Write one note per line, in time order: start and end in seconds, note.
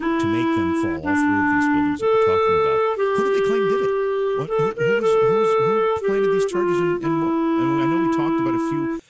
0.00 1.00 E4
1.03 1.99 D4
1.99 2.96 A4
2.96 4.46 G4
4.47 4.72 A4
4.76 5.01 A#4
5.01 6.00 A4
6.00 6.50 G4
6.50 7.00 F4
7.00 9.00 E4